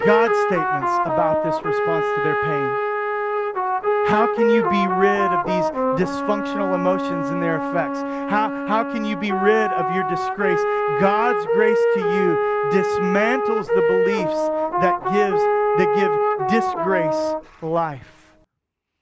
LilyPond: \new Staff \with { instrumentName = "trombone" } { \time 4/4 \tempo 4 = 110 ais'8 gis'8 fis'8 f'8 dis'4 gis'4~ | gis'2~ gis'8 fis'8 gis'4 | ais'8 f'8 fis'8 f'8 dis'8 c'8 cis'4~ | cis'1~ |
cis'4 fis'2 gis'4~ | gis'4 ais'4 gis'2~ | gis'4 ais'4 dis'4 f'8 fis'8 | gis'2 fis'8. e'16 dis'4 | }